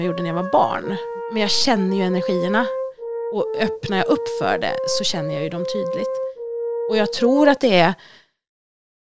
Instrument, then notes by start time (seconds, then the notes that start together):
horn
0.00 C#5
0.82 A#4
1.71 A4
1.88 A#4
2.07 C5
2.98 A#4
3.38 A4
3.82 A#4
4.65 C5
5.09 C#5
5.49 C5
6.36 A#4
7.17 C5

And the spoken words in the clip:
jag gjorde när jag var barn. Men jag känner ju energierna. Och öppnar jag upp för det så känner jag ju dem tydligt. Och jag tror att det är